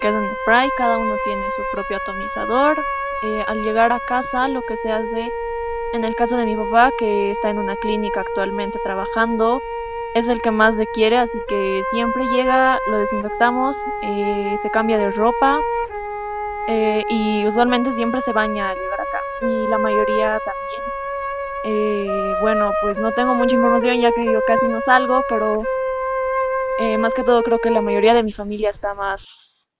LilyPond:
\new Staff \with { instrumentName = "flute" } { \time 4/4 \tempo 4 = 68 c''2 cis''2~ | cis''4 ais'2.~ | ais'1~ | ais'4 c''2 gis'4~ |
gis'4 ais'4 gis'2 | cis''2 c''4 cis''4~ | cis''4 dis''4 cis''8 c''8 ais'8 c''8 | cis''4 c''2 ais'4 | }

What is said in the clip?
que es en spray, cada uno tiene su propio atomizador. Eh, al llegar a casa, lo que se hace, en el caso de mi papá, que está en una clínica actualmente trabajando, es el que más le quiere, así que siempre llega, lo desinfectamos, eh, se cambia de ropa y usualmente siempre se baña al llegar acá y la mayoría también. bueno, pues no tengo mucha información ya que yo casi no salgo, pero eh, más que todo creo que la mayoría de mi familia está más